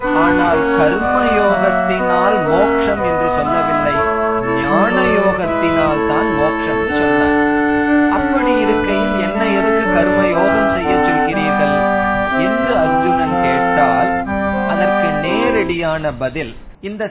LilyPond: <<
  \new Staff \with { instrumentName = "flute" } { \time 4/4 \tempo 4 = 122 b'4 cis''4 d''4 e''4 | dis''4 e''4 dis''4 e''4 | cis''2 d''4 e''4 | cis''2 fis''2~ |
fis''2 e''2 | d''4 e''4 fis''4 d''4~ | d''4 e''4 g''4 f''4~ | f''4 d''8 c''8 d''4 c''4 | }
  \new Staff \with { instrumentName = "oboe" } { \time 4/4 fis'1~ | fis'2. e'4~ | e'4 a'2 b'4 | a'1~ |
a'4 b'2 a'4~ | a'4 g'4 a'4 g'4~ | g'2. a'4~ | a'4 g'2. | }
  \new Staff \with { instrumentName = "clarinet" } { \time 4/4 d'4 cis'4 b4 ais4 | b4 cis'4 b2 | a4 e'4 fis'4 e'4~ | e'2 d'2~ |
d'2. cis'4 | d'4 cis'4 c'4 b4~ | b4 c'2.~ | c'4. b16 a16 b4 e'4 | }
  \new Staff \with { instrumentName = "bassoon" } { \time 4/4 b4 ais4 gis4 fis4 | b4 ais4 b4 gis4 | a4. g8 fis4 gis4 | a2 d2 |
d'8 cis'8 b8 a8 g4. a8 | fis4 e4 d4 g4~ | g4 c'4 e4 f4~ | f4 g2 c4 | }
>>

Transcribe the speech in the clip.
ஆனால் கர்ம யோகத்தினால் மோக்ஷம் என்று சொல்லவில்லை ஞான யோகத்தினால் தான் மோக்ஷம்னு சொன்னார். அப்படி இருக்கையில் என்ன எதுக்கு கர்ம யோகம் செய்ய சொல்கிறீர்கள்? என்று அர்ஜுனன் கேட்டால் அதற்கு நேரடியான பதில் இந்த